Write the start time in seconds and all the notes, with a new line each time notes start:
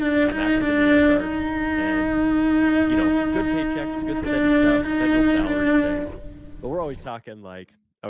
0.00 D4
0.31 D#4
0.61 D4
1.20 D#4
4.25 D4
4.84 D#4
5.45 D4